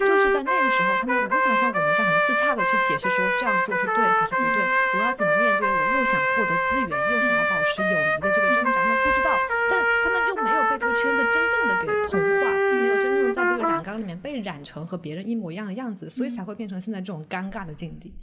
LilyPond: \new Staff \with { instrumentName = "trumpet" } { \time 4/4 \tempo 4 = 139 g'4 c''4. b'8 c''4 | d''2 c''4 b'4 | c''8 b'8 a'4 c''2 | d''4 c''2. |
d''2 dis''4 d''4 | c''2 ais'2 | a'4 ais'2~ ais'8 gis'8 | g'2. f'8 e'8 | }